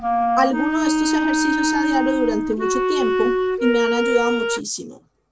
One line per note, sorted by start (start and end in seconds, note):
0.00 0.51 A#3
0.51 2.54 D#4
2.57 3.58 F#4
3.58 4.59 A#4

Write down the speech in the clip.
alguno de estos ejercicios a diario durante mucho tiempo y me han ayudado muchísimo.